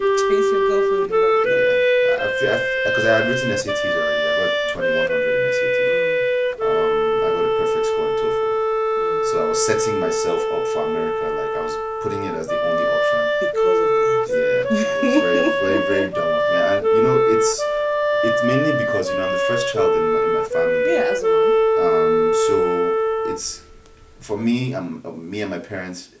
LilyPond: \new Staff \with { instrumentName = "clarinet" } { \time 4/4 \tempo 4 = 82 g'4. a'8 b'4 c''4~ | c''4 d''4. c''8 b'4~ | b'4 a'2.~ | a'1~ |
a'4 d''4. a'4 b'8 | cis''2 d''4 a'4 | d''2 cis''4 a'4 | b'4 a'2. | }